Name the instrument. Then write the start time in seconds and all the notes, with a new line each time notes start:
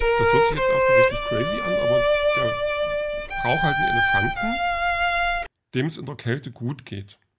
violin
0.00 A#4
0.56 C5
1.10 D5
3.29 G5
4.35 F5